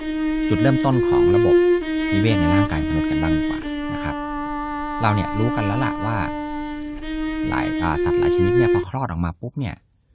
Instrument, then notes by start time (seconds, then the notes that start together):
viola
0.00 D#4
0.91 F4
1.81 D#4
2.27 D4
2.69 D#4
3.62 D4
7.02 D#4
7.93 F4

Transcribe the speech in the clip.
จุดเริ่มต้นของระบบนิเวศในร่างกายมนุษย์กันบ้างดีกว่านะครับเราเนี่ยรู้กันแล้วล่ะว่าหลายสัตว์หลายชนิดเนี่ยพอคลอดออกมาปุ๊บเนี่ย